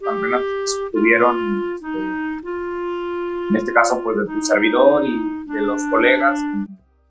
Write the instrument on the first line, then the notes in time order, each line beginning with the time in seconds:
clarinet
0.00 G4
0.92 F4
1.79 D#4
2.42 F4
4.24 D#4
5.45 D4